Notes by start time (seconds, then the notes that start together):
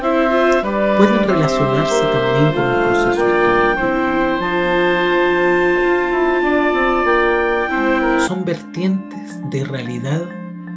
0.00 C4 E4 C5 E5
0.30 F4
0.62 G3 G4 B4 D5
1.26 C4 C5 E5
1.89 A#3
2.50 A3 F4 F5
3.15 A#3 D5 G5
3.75 C4 E4 C5
4.39 F3 F4 A5
5.81 F4
6.11 E4
6.42 D4 D5
6.73 C4
7.04 A#3 G5
7.68 C4 E4 C5
8.01 A#4